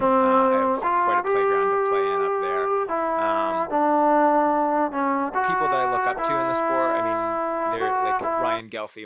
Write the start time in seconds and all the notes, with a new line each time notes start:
0.00 C4
0.83 F4
1.24 G4
2.88 E4
3.69 D4
4.91 C#4
5.34 F#4
6.18 E4
7.80 F#4
8.22 E4